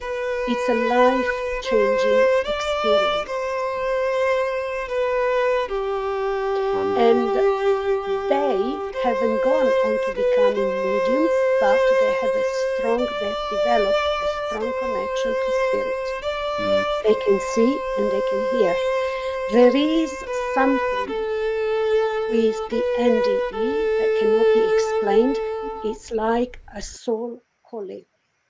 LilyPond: \new Staff \with { instrumentName = "violin" } { \time 4/4 \tempo 4 = 74 b'2 c''4 d''4 | c''2 b'4 g'4~ | g'2. c''4~ | c''8 b'8 c''2. |
d''2 c''2 | d''4 c''2.~ | c''4 b'4 a'2 | b'4 a'2. | }